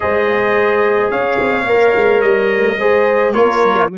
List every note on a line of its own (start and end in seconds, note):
0.00 1.10 G#3
0.00 1.65 G#4
0.00 1.11 C5
0.00 1.11 D#5
1.10 1.38 C#4
1.10 2.78 C#5
1.10 2.21 F5
1.39 1.66 C4
1.66 1.93 A#3
1.66 2.79 A#4
1.95 2.22 G#3
2.21 2.77 G3
2.21 3.32 D#5
2.78 3.33 G#3
2.78 3.33 G#4
2.78 3.33 C5
3.33 3.88 A#3
3.33 3.88 F4
3.33 3.88 A#4
3.33 3.88 C#5